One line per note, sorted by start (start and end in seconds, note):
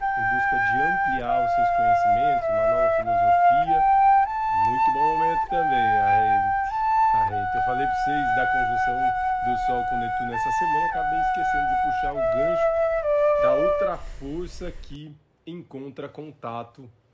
0.00 1.21 G5
1.25 2.42 F5
2.42 3.02 E5
3.04 3.64 F5
3.65 4.25 G5
4.25 5.46 A5
5.48 6.69 G5
6.69 7.29 A5
7.29 10.31 F#5
10.31 10.91 A5
10.91 12.12 F#5
12.13 13.02 E5
13.02 13.93 D5